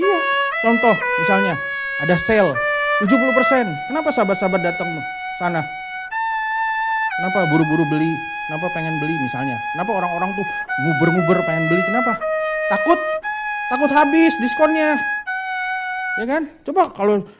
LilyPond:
\new Staff \with { instrumentName = "trumpet" } { \time 4/4 \tempo 4 = 118 cis''4 e''4 b'4 cis''4~ | cis''4 d''4 e''4 fis''4~ | fis''1 | a''2 fis''4 gis''4~ |
gis''1~ | gis''4 fis''4 e''2 | dis''2 gis''2~ | gis''2 fis''2 | }